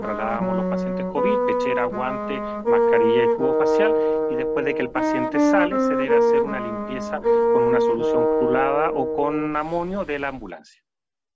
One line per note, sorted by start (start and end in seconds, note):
0.00 0.38 G#3
0.38 1.14 F#3
1.14 1.90 B3
1.91 2.64 G#3
2.64 3.37 A#3
3.37 4.89 D#3
4.94 5.32 D#4
5.32 5.70 D4
5.70 6.07 C4
6.07 6.45 A#3
6.45 7.21 G#3
7.23 7.97 A#3
7.97 9.49 D#3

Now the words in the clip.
trasladábamos los pacientes COVID, pechera, guante, mascarilla y escudo facial, y después de que el paciente sale, se debe hacer una limpieza con una solución crulada o con amonio de la ambulancia